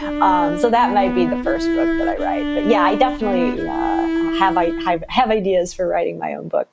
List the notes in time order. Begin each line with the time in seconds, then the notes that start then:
0.00 D4
0.75 B3
1.44 E4
2.17 D4
3.20 B3
3.57 E4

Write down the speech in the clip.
Um, so that might be the first book that I write. But yeah, I definitely uh, have, I have, have ideas for writing my own book.